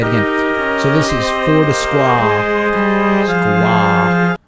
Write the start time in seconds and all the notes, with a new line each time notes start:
0.00 D#4 G4 A#4 D#5
0.57 C#4
1.08 C4 C5
1.64 A#3
2.18 G#3 G#4
2.75 G3
3.27 F3 F5